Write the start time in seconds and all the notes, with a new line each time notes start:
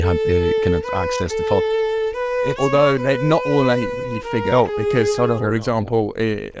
0.00 A4
0.83 B4
1.29 A4
2.13 B4
2.56 C#5
2.97 B4
4.22 A#4
4.66 G#4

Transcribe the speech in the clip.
had the kind of access to follow. It's, Although they not all eight really figure, no, because no, no, for example, it,